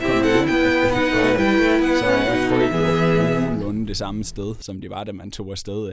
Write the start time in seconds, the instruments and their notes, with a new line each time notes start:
0.00 cello C4, viola E4, violin G4 E5
0.23 violin A4 F#5
0.47 cello B3, violin B4 G5
0.91 viola D#4, violin F#5
1.12 cello A3
1.36 cello G3, viola E4, violin G5
1.58 cello A3
1.79 cello B3, violin F#5
2.04 viola C#4
2.24 cello B2, viola D#4
2.47 violin A4
2.59 violin E5
2.70 cello E3, viola B3, violin G#4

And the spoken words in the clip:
kommer hjem efter et par år, så er folk jo nogenlunde det samme sted, som de var, da man tog afsted.